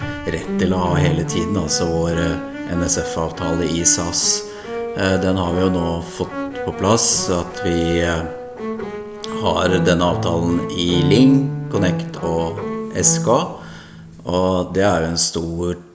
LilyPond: \new Staff \with { instrumentName = "double bass" } { \time 4/4 \tempo 4 = 143 d'4 g4 d4 a4 | b4 cis'4 d'8 cis'8 b4 | cis'4 d'4 gis4 ais4 | b4 fis2 cis'8 b8 |
ais4 fis4 b2~ | b8 a8 gis4 a4 e4 | a,4 a4 d2 | e4 fis8 gis8 a4 e4 | }